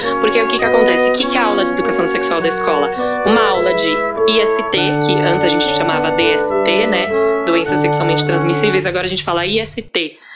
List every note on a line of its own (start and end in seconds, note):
0.00 0.59 A#3
0.00 0.59 C#4
0.00 1.21 F#4
0.00 0.58 C#5
0.58 1.18 B3
0.58 1.81 B3
0.58 1.17 D#5
1.19 2.37 C#4
1.19 1.78 F4
1.19 2.97 C#5
1.78 2.38 A#3
1.78 2.37 F#4
2.38 2.95 F#3
2.38 3.55 F#4
2.38 2.98 A#4
2.95 3.25 B3
2.95 4.14 B4
2.95 3.53 D5
3.26 3.55 A3
3.53 4.15 G#3
3.53 4.73 E4
3.53 4.12 E5
4.14 4.72 A3
4.14 5.91 A4
4.14 4.75 C#5
4.72 5.31 D3
4.72 7.08 D4
4.72 6.49 F#5
5.34 5.63 D4
5.64 5.90 C#4
5.90 6.20 B3
5.90 7.10 B4
6.20 6.49 A3
6.49 7.07 G3
6.49 7.64 E5
7.07 7.66 A3
7.07 7.66 C#4
7.07 8.89 A4
7.64 8.85 D3
7.64 8.25 D4
7.64 8.82 F#5
8.25 8.84 C#4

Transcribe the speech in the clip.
Porque o que, que acontece? O que, que é a aula de educação sexual da escola? Uma aula de IST, que antes a gente chamava DST, né? Doenças sexualmente transmissíveis, agora a gente fala IST,